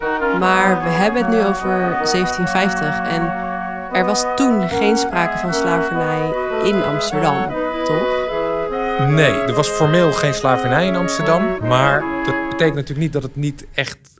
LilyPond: <<
  \new Staff \with { instrumentName = "flute" } { \time 4/4 \tempo 4 = 150 ais'4 b'4 cis''2 | dis''2 cis''2~ | cis''4.~ cis''16 dis''4. e''8 fis''16~ | fis''8. e''2 dis''4~ dis''16~ |
dis''8. e''4 fis''4 dis''4~ dis''16~ | dis''8. e''4 fis''4 e''4 dis''16~ | dis''2 fis''4 e''8 dis''8 | e''4 dis''4 cis''2 | }
  \new Staff \with { instrumentName = "oboe" } { \time 4/4 fis'8 f'8 dis'4 gis'4 fis'4~ | fis'1~ | fis'1~ | fis'8. gis'4 fis'2 b'16~ |
b'4.~ b'16 cis''4 b'4~ b'16~ | b'4.~ b'16 dis''4 cis''4 c''16~ | c''2 dis''4 cis''4~ | cis''4 c''4 gis'2 | }
  \new Staff \with { instrumentName = "clarinet" } { \time 4/4 dis'8 cis'8 b2 ais4 | b2 ais2~ | ais4.~ ais16 b2 cis'16~ | cis'8. b4 cis'4 b4 fis'16~ |
fis'8. gis'4 a'4 dis'8 e'8 fis'16~ | fis'8. gis'2.~ gis'16~ | gis'1 | a'8 fis'8 dis'8 e'16 fis'16 e'2 | }
  \new Staff \with { instrumentName = "bassoon" } { \time 4/4 dis4 gis8 fis8 e8 cis8 fis4 | b,8 cis8 dis8 b,8 fis2~ | fis4.~ fis16 b2 ais16~ | ais8. gis4 ais4 b4~ b16~ |
b16 a8 gis4 fis4 b4~ b16~ | b8. e4 c'4 cis'4 gis16~ | gis2 c'4 cis'4 | fis4 gis4 cis2 | }
>>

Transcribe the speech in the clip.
Maar we hebben het nu over 1750 en er was toen geen sprake van slavernij in Amsterdam, toch? Nee, er was formeel geen slavernij in Amsterdam. Maar dat betekent natuurlijk niet dat het niet echt